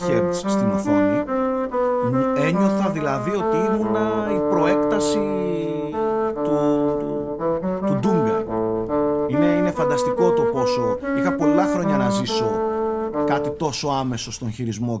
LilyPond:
\new Staff \with { instrumentName = "bassoon" } { \time 4/4 \tempo 4 = 142 f4 g4 d'4 c'4 | b4 c'4 g4 gis4 | a4 a,4 d2~ | d2 a4 d4~ |
d4. e8 fis8 g8 a4 | a,4 d4 d'4 b4 | ais4 b4 cis'4 d'4 | g4 a2 d4 | }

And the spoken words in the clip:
hertz στην οθόνη ένιωθα δηλαδή ότι ήμουνα η προέκταση του, του, του Doom Είναι, είναι φανταστικό το πόσο είχα πολλά χρόνια να ζήσω κάτι τόσο άμεσο στον χειρισμό